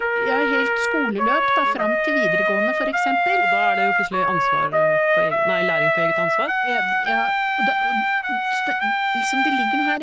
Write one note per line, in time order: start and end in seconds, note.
0.00 1.15 A#4
1.17 1.76 C#5
1.78 2.92 D#5
2.92 4.10 F5
4.11 4.70 C#5
4.72 5.30 D#5
5.30 6.47 E5
6.47 7.05 F#5
7.05 8.23 G5
8.23 8.80 F#5
8.80 9.97 G5